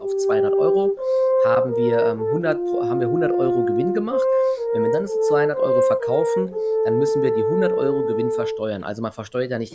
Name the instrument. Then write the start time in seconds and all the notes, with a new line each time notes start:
horn
0.00 G4
0.97 C5
1.68 A#4
2.17 A4
2.43 F4
4.09 C5
4.57 A#4
5.05 A4
5.52 C5
6.00 A#4
6.51 A4